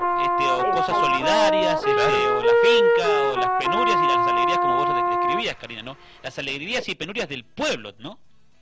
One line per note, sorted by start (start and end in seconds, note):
0.00 0.58 F4
0.58 0.88 F#4
0.90 1.20 F4
1.21 1.82 D#4
1.82 2.42 G#4
2.42 3.02 A#4
3.03 3.33 G#4
3.35 3.64 F#4
3.64 5.46 F4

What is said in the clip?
este, o cosas solidarias, este, o la finca, o las penurias y las alegrías, como vos describías, Karina, ¿no? Las alegrías y penurias del pueblo, ¿no?